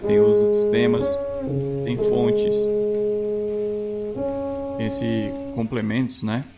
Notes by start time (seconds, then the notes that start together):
0.02 G#3
0.99 C#4
1.47 C#3
1.97 G#3
4.15 C#4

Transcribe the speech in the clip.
Tem os sistemas. Tem fontes. Tem esse complementos, né?